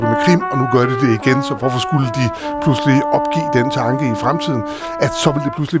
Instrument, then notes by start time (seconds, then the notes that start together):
trombone
0.00 D4
0.39 F#4
0.80 G4
1.20 C#4
1.62 F#4
2.02 E4
2.40 D4
4.79 E4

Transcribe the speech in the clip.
det med Krim, og nu gør de det igen, så hvorfor skulle de pludselig opgive den tanke i fremtiden, at så vil det pludselig